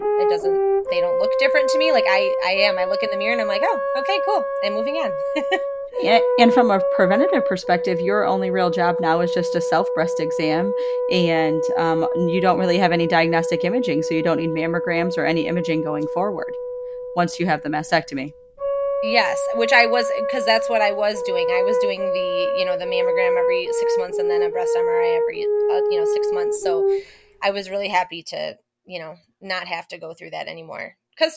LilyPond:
\new Staff \with { instrumentName = "horn" } { \time 4/4 \tempo 4 = 71 gis'8 g'8 c''2 cis''4~ | cis''2. b'4 | cis''4 b'2.~ | b'1~ |
b'1~ | b'2 cis''2~ | cis''4 b'4 cis''4 b'4 | ais'8 gis'8 ais'4 gis'4. g'8 | }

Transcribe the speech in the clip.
it doesn't they don't look different to me. Like I I am. I look in the mirror and I'm like, "Oh, okay, cool." And moving on. Yeah, and from a preventative perspective, your only real job now is just a self breast exam, and um, you don't really have any diagnostic imaging, so you don't need mammograms or any imaging going forward once you have the mastectomy. Yes, which I was because that's what I was doing. I was doing the you know the mammogram every six months and then a breast MRI every uh, you know six months. So I was really happy to you know not have to go through that anymore because